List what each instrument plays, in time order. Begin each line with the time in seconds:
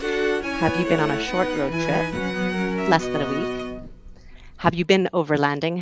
0.00 cello D4, viola F#4, violin A4 F#5
0.42 cello C#4, viola E4, violin C#5 G#5
0.63 cello B3
0.85 cello A3, violin F#5
1.26 cello B3, viola D#4, violin B4
1.69 cello E3, viola E4, violin G#5
1.90 viola D#4
2.11 cello F#3, viola C#4, violin F#5
2.34 viola B3
2.52 viola C#4, violin A#4
2.77 violin E5
2.96 cello B2, viola B3, violin F#4 D#5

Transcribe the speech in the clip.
Have you been on a short road trip, less than a week? Have you been overlanding?